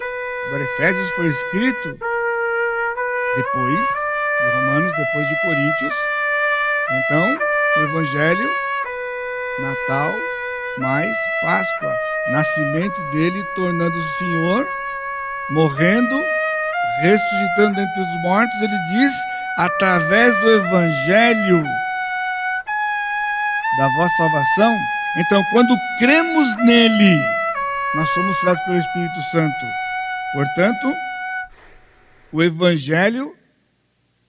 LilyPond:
\new Staff \with { instrumentName = "trumpet" } { \time 4/4 \tempo 4 = 61 b'2 ais'4 b'8 cis''8 | d''4 e''4 d''4 e''8 d''8 | cis''4 b'2 e''4 | dis''4 cis''2. |
dis''4 f''4 fis''2 | d''4 e''4 fis''4 gis''4 | a''4 gis''4 fis''4 e''4 | cis''4 fis''2. | }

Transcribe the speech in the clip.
Agora, Efésios foi escrito depois de Romanos, depois de Coríntios. Então, o Evangelho, Natal, mais Páscoa, nascimento dele, tornando-se Senhor, morrendo, ressuscitando entre os mortos, ele diz, através do Evangelho da vossa salvação. Então, quando cremos nele, nós somos selados pelo Espírito Santo. Portanto, o Evangelho